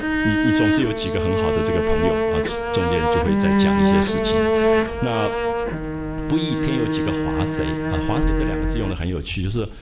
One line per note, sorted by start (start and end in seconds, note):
0.00 0.81 D#4
0.82 2.44 A3
2.47 3.25 A#3
3.25 4.06 G3
4.07 4.85 A3
4.85 5.66 A#3
5.71 8.93 D#3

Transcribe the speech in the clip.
你你总是有几个很好的这个朋友啊，中间就会再讲一些事情。那。不易偏有几个华贼啊！华贼这两个字用的很有趣，就是